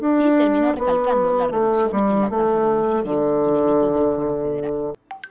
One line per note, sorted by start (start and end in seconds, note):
0.00 0.76 D4
0.78 1.51 B3
1.51 1.88 A3
1.92 2.30 G3
2.30 3.03 A3
3.03 4.93 D3